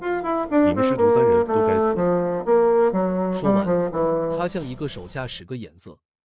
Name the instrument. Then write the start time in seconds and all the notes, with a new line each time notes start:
bassoon
0.00 F4
0.22 E4
0.50 D4
0.75 C4
0.96 A#3
1.47 A3
1.95 F3
2.45 A#3
2.92 F#3
3.43 G3
3.65 F3
3.92 E3